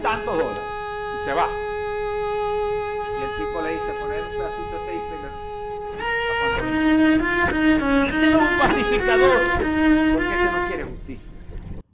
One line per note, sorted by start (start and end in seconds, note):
0.00 5.99 G#4
5.99 6.59 A#4
6.59 7.19 D#4
7.19 7.49 F4
7.50 7.79 D#4
7.79 8.09 C#4
8.09 8.39 D#4
8.39 8.69 F4
8.71 8.99 G#4
8.99 9.29 F#4
9.29 9.59 F4
9.62 10.18 D#4
10.18 10.78 F4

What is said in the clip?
tantos dólares. Y se va. Y el tipo le dice, poner un pedacito de tape para cuando venga. Ese no es un pacificador, porque ese no quiere justicia.